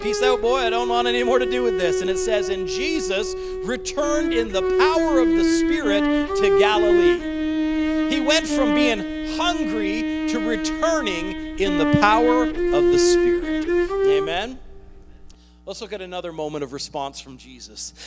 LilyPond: \new Staff \with { instrumentName = "viola" } { \time 4/4 \tempo 4 = 134 gis'4 fis'2.~ | fis'1~ | fis'4 e'4 fis'4 e'4~ | e'4 d'4 g'4 f'4 |
dis'2. d'4 | dis'1~ | dis'2 d'4 dis'4 | f'2 dis'8 f'8 g'4 | }